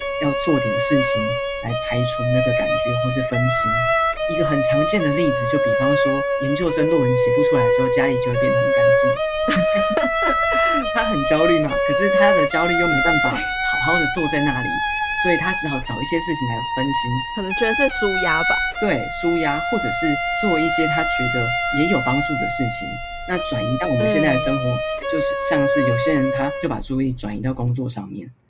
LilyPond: \new Staff \with { instrumentName = "violin" } { \time 4/4 \tempo 4 = 72 cis''2 dis''2 | e''4 dis''4 cis''2 | b'2 cis''4 dis''4 | e''4 dis''4 cis''4 f''4 |
fis''4 gis''2 ais''4~ | ais''4 gis''8 fis''4 f''4.~ | f''1 | dis''2 cis''2 | }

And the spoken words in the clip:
要做点事情。来排除那个感觉或是分心，一个很常见的例子，就比方说研究生论文写不出来的时候，家里就会变得很干净。他很焦虑嘛，可是他的焦虑又没办法好好的坐在那里，所以他只好找一些事情来分心。可能觉得是舒压吧？对，舒压，或者是做一些他觉得也有帮助的事情。那转移到我们现在的生活，嗯、就是像是有些人他就把注意力转移到工作上面。